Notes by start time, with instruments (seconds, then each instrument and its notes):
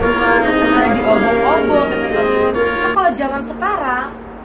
0.00 tuba A#3, cello F4, clarinet A#4, trumpet C#5
0.40 tuba C4, cello D#4, clarinet G#4, trumpet D#5
0.82 cello C#4, trumpet F5
0.88 tuba C#4
1.07 tuba C4
1.26 tuba A#3, clarinet A#4
1.52 tuba G#3
1.67 tuba F#3, trumpet D#5
2.10 tuba G#3, cello C4, clarinet G#4
2.53 tuba A#3, cello F4, clarinet A#4, trumpet C#5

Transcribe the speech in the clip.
Joshua, Uh, di obok-obok gitu itu. Masa kalau zaman sekarang